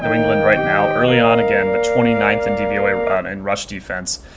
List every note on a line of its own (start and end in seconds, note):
0.00 1.05 D#3
0.00 0.54 A#3
0.00 1.58 D#5
0.00 1.07 G5
0.56 1.08 G4
1.05 3.16 A#3
1.05 3.17 A#4
1.05 3.17 F5
1.64 3.17 D5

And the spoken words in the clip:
New England right now, early on again, but 29th in DVOA uh, in rush defense.